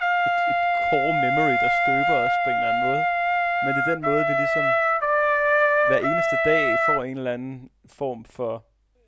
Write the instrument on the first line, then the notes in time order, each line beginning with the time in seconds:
trumpet
0.00 F5
4.02 E5
5.00 D5
6.01 E5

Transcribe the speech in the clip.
et, et core memory, der støber os på en eller anden måde, men det er den måde, vi ligesom hver eneste dag får en eller anden form for